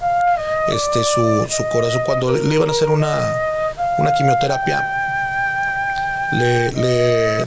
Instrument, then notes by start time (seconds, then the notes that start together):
flute
0.00 F5
0.36 D#5
0.71 D5
1.49 D#5
2.25 A#4
2.98 D#5
3.76 F5
4.47 G5
6.74 D#5